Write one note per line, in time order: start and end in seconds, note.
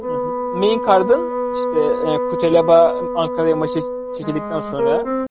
0.00 4.19 B3
4.20 4.74 G#3
4.76 5.03 A#3
5.03 5.27 C4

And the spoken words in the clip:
Hı hı. Main card'ın işte e, Kutelaba Ankara'ya maçı çekildikten sonra